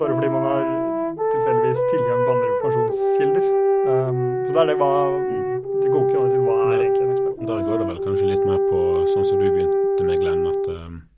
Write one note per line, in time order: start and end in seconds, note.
0.02 1.17 E4
1.17 1.74 A4
1.74 2.60 B4
2.60 2.88 A4
2.88 4.04 G4
4.04 5.62 F#4
5.63 7.36 G4
7.37 7.95 E4
7.95 10.80 G4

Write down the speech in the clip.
bare fordi man har tilfeldigvis tilgang på andre informasjonskilder? Um, så det er det hva mm. Det går ikke an til hva er egentlig en ekspert. Da går det vel kanskje litt mer på sånn som du begynte med, Glenn, at um,